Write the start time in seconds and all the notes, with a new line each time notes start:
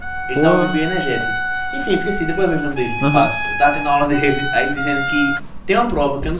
0.00 F#5
2.75 G#5
4.11 F#5
4.76 F5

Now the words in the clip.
Ele dá Pô. aula de bioenergética. Enfim, esqueci, depois eu vejo o nome dele, te Aham. passo. Eu tava tendo aula dele, aí ele dizendo que tem uma prova que eu não